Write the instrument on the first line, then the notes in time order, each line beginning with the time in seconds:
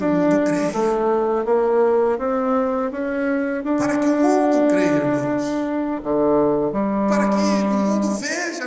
bassoon
0.00 D4
0.73 A3
1.45 A#3
2.18 C4
2.91 C#4
3.64 D4
6.03 D3
6.72 G3